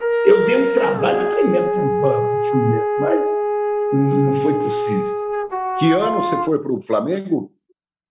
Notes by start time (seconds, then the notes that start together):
0.00 A#4
0.98 G#4
5.50 F#4
6.00 F4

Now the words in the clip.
Eu dei um trabalho tremendo para o Fluminense, mas não foi possível. Que ano você foi para o Flamengo?